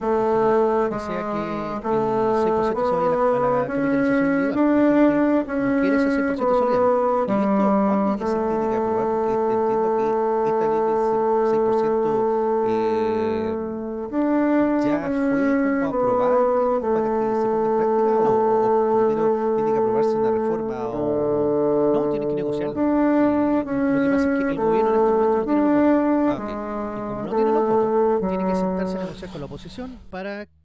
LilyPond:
\new Staff \with { instrumentName = "bassoon" } { \time 4/4 \tempo 4 = 66 a4 gis4 a4 b4 | cis'4 d'4 cis'4 b4 | g4 a2.~ | a2.~ a8 d'8~ |
d'8 cis'4 b4 a4.~ | a2. d4~ | d4 d'4 cis'4 a4 | d'4 gis4 a4 fis4 | }